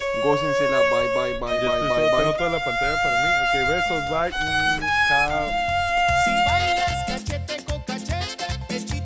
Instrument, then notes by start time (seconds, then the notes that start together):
violin
0.00 C#5
1.47 D#5
2.37 F5
4.31 F#5
4.81 G#5
5.29 F5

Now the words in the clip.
Gócensela. Bye, bye, bye, Ya bye, estoy bye, solo, bye. tengo toda la pantalla para mí. Ok, besos, bye. Mm, chao. Si bailas cachete con cachete, pechito